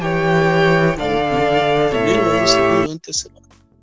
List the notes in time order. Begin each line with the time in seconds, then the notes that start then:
0.00 E3 G4 C#5 G5
0.96 D3 A4 D5 F5
1.91 A2 C#5 E5
2.39 G4